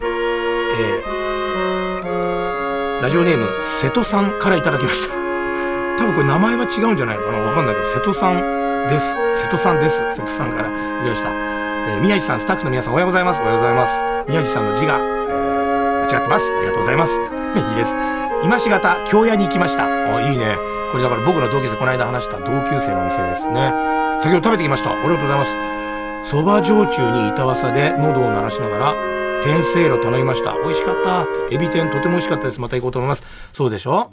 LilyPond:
<<
  \new Staff \with { instrumentName = "flute" } { \time 4/4 \tempo 4 = 59 cis''4 dis''4 f''4 dis''4~ | dis''4 cis''2 dis''4 | f''4 g''4 gis''2~ | gis''4 g''4 gis''4 f''4 |
ais''4 gis''2 f''4 | dis''2 f''4 g''4 | gis''2 fis''4 f''4 | dis''4 cis''2 c''4 | }
  \new Staff \with { instrumentName = "oboe" } { \time 4/4 ais'4 c''4 cis''2 | c''4 gis'2 c''4 | cis''2 c''2~ | c''4 cis''4 dis''4 cis''4~ |
cis''4 dis''8 cis''8 c''4 cis''4 | c''2 cis''8 c''8 ais'4 | c''2 ais'4 gis'8 ais'8 | c''2 ais'4 gis'4 | }
  \new Staff \with { instrumentName = "clarinet" } { \time 4/4 f'4 fis'4 gis'4 ais'4 | gis'8 fis'8 f'2 gis'4~ | gis'4 ais'4 dis'2~ | dis'4 ais'4 gis'2 |
fis'8 f'8 dis'4 gis'2~ | gis'2. dis'4~ | dis'2 cis'8 dis'8 f'8 g'8 | gis'8 fis'8 f'4 g'4 dis'4 | }
  \new Staff \with { instrumentName = "bassoon" } { \time 4/4 ais4 gis8 fis8 f8 cis8 fis8 dis8 | gis4 cis2 gis4 | cis'4 ais4 gis2~ | gis4 ais4 c'4 cis'4 |
ais4 c'4 ais8 gis8 cis'4 | gis2 cis'4 dis'4 | gis2 ais8 c'8 cis'4 | gis4 ais4 dis4 gis4 | }
>>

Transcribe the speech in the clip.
えー、ラジオネーム、瀬戸さんからいただきました。多分これ名前は違うんじゃないのかな？わかんないけど、瀬戸さんです。瀬戸さんです。瀬戸さんからいただきました。えー、宮地さん、スタッフの皆さんおはようございます。おはようございます。宮地さんの字が、えー、間違ってます。ありがとうございます。いいです。今しがた、京屋に行きました。あ、いいね。これだから僕の同級生、この間話した同級生のお店ですね。先ほど食べてきました。ありがとうございます。蕎麦焼酎に板わさで喉を鳴らしながら、天せいろ頼みました。美味しかったって。エビ天とても美味しかったです。また行こうと思います。そうでしょ？